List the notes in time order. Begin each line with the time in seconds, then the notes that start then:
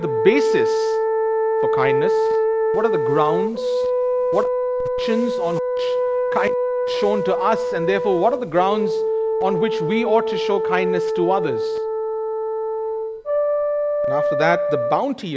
0.00 A4
3.53 B4
8.55 A4
13.25 D5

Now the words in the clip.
the basis for kindness. What are the grounds? What are the conditions on which kindness is shown to us? And therefore, what are the grounds on which we ought to show kindness to others? And after that, the bounty